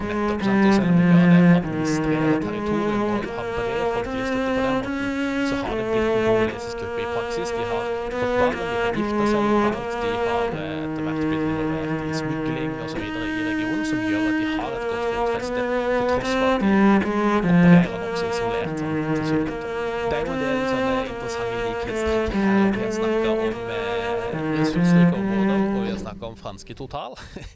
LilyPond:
\new Staff \with { instrumentName = "cello" } { \time 4/4 \tempo 4 = 74 gis8 g8 f4 dis4 gis4 | ais4 c'4 cis'4 a4 | ais2 b8 ais8 gis4 | ais4 dis2. |
dis'2 ais4 b4 | c'8 g8 gis8 f8 ais4 dis4 | ais4 c'4 ais4 a8 g8 | a4 ais4 dis8 f8 g4 | }